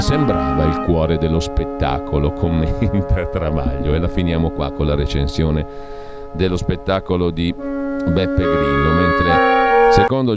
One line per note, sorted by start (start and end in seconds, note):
0.00 0.86 G#3
0.00 0.87 C4
0.00 8.39 G#4
0.00 0.89 D#5
0.87 7.56 C#3
0.87 8.37 C#4
0.87 9.25 F5
7.56 9.26 C#4
8.39 9.25 G#4
8.39 10.08 C#5
9.26 9.68 C4
9.26 10.08 A#4
9.26 10.08 G5
9.68 10.08 A#3